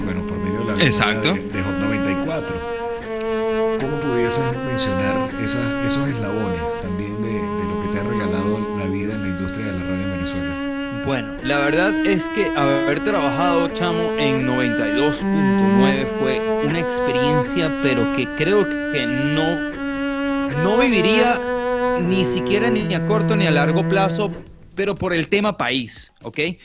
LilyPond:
\new Staff \with { instrumentName = "cello" } { \time 4/4 \tempo 4 = 79 gis2 cis'4 ais4 | a4 ais4 c'4 cis'4 | ais4 gis2. | cis'2. dis'4 |
e'4 cis'4 a4 d'4 | g4 a4 b4 cis'4 | d'2 cis'4 b8 a8 | b4 b,4 e2 | }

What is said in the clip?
bueno, por medio de la de, de, Hot 94. ¿Cómo pudieses mencionar esas, esos eslabones también de, de lo que te ha regalado la vida en la industria de la radio en Venezuela? Bueno, la verdad es que haber trabajado, chamo, en 92.9 fue una experiencia, pero que creo que no, no viviría ni siquiera ni a corto ni a largo plazo, pero por el tema país, ¿ok?